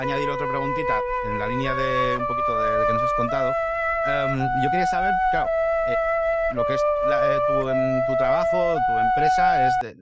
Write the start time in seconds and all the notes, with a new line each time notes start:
0.00 B4
1.63 C#5
2.18 D5
3.27 E5
4.37 F#5
5.44 E5
6.55 D5
7.66 E5
8.75 F#5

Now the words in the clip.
añadir otra preguntita en la línea de un poquito de, de que nos has contado. Em, yo quería saber, claro, eh, lo que es la- eh, tu, em, tu trabajo, tu empresa es de-